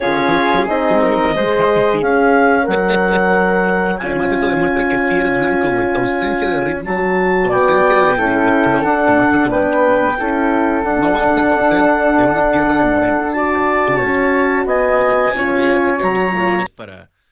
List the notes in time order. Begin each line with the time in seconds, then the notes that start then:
0.00 C#4 F4 G#4 C#5
0.67 C4 D#4 D#5
1.01 A#4
1.34 G#3 G#4 C5
1.99 C#4 C#5 F5
2.63 F#3 A#4 F#5
3.97 C#4 F4 G#5
6.84 F#3 F#4 A5
7.48 B3 D5 G5
8.17 C#4 E4 A4
8.83 D4 F#5
9.50 B3 B4 G5
10.18 C#4 E4 A4
10.83 D4 F#5
13.32 F#4 D5 A5
13.97 C#4 C#5
14.65 B3 D#5 G#5
15.33 C#4 F4 C#5
15.97 F#3 F#4 A#5
16.31 F4